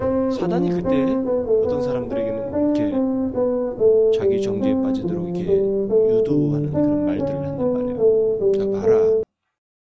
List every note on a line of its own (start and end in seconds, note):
0.00 0.40 C4
0.40 0.82 F3
0.84 1.25 C4
1.25 1.46 B3
1.46 1.64 A3
1.64 2.06 B3
2.09 2.51 C#4
2.52 2.91 D4
2.91 3.33 C4
3.34 3.76 B3
3.78 4.20 A3
4.20 4.60 G3
4.60 5.02 C4
5.03 5.45 F3
5.46 5.88 G3
5.89 6.27 A3
6.27 6.69 D3
6.73 7.15 D4
7.18 7.58 C#4
7.58 7.97 B3
7.97 8.39 A3
8.40 8.81 G3
8.82 9.23 A3